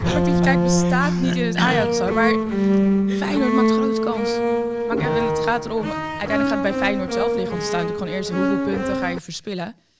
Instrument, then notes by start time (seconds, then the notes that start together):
double bass
0.02 F3
1.67 A#3
2.09 A3
2.50 G3
3.34 A3
4.16 A#3
5.00 D#3
5.83 D#4
6.27 C#4
6.67 C4
7.08 A#3
7.49 G#3
8.31 C#4
8.76 C4